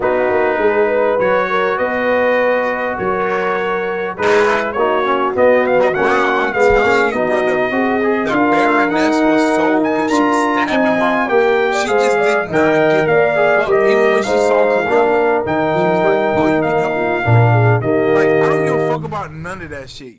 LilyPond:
<<
  \new Staff \with { instrumentName = "trumpet" } { \time 4/4 \tempo 4 = 101 b'2 cis''4 dis''4~ | dis''4 cis''2 b'4 | cis''4 dis''8 f''16 dis''16 fis''4 f''4 | dis''2 f''4 fis''4~ |
fis''8 gis''8 ais''4 gis''4 g''4 | f''4 g''4 f''4 dis''4 | f''2 g''2 | f''2 dis''2 | }
  \new Staff \with { instrumentName = "horn" } { \time 4/4 fis'4 gis'8 b'4 ais'8 b'4~ | b'4 ais'2 gis'4 | fis'2. gis'4 | fis'4 gis'4 ais'2~ |
ais'2 dis''4 ais'8. d''16 | c''8 d''8 dis''4 d''4 ais'4 | c''4 ais'2.~ | ais'8 f'8 ais'8 gis'8 g'2 | }
  \new Staff \with { instrumentName = "trombone" } { \time 4/4 dis'2 fis'2~ | fis'2. dis'8 e'8 | dis'8 cis'8 b4 cis'4 b8 cis'8 | dis'4 fis'8 gis'8 f'4 dis'4~ |
dis'4 f'4 dis'8 f'8 g'4 | gis'4 ais'4. gis'8 g'4 | dis'4 d'4 dis'2~ | dis'4 d'4 ais2 | }
  \new Staff \with { instrumentName = "tuba" } { \time 4/4 b8 ais8 gis4 fis4 b4~ | b4 fis2 gis4 | ais4 b4 ais4 gis8 ais8 | b4 c'4 d'4 dis'4~ |
dis'4 d'4 c'4 ais4 | gis4 dis4 ais4 g4 | gis4 ais4 dis8 f8 g8 dis8 | ais4 ais,4 dis2 | }
>>